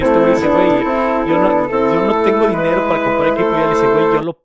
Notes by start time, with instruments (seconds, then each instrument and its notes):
0.00 bassoon A3, horn C4, clarinet E4, flute A4
0.40 bassoon B3, horn D4
0.84 bassoon C4, horn E4
1.26 bassoon B3, horn D4
1.68 bassoon C4, horn E4, clarinet A4
2.10 bassoon A3
2.51 bassoon G#3, flute B4, clarinet B4
3.35 bassoon A3, clarinet A4, flute C5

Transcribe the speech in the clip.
este güey dice, güey, yo no, yo no tengo dinero para comprar equipo. Y ya le dice, güey, yo lo